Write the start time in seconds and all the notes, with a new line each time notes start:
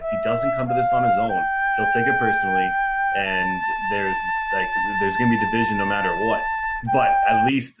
0.00 E5
0.66 F5
1.28 G5
3.24 A5
6.86 G5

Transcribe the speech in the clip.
If he doesn't come to this on his own, he'll take it personally, and there's like there's going to be division no matter what. But at least